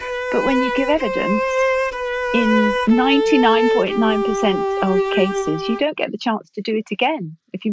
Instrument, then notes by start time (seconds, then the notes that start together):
violin
0.00 B4
0.99 C5
1.91 B4
2.89 A4
3.87 G4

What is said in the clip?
But when you give evidence, in 99.9% of cases, you don't get the chance to do it again if you